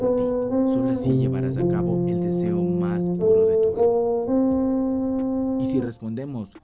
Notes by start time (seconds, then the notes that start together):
0.00 B3
0.49 C4
1.03 C3
1.58 F3
3.19 A3
3.76 A#3
4.27 C4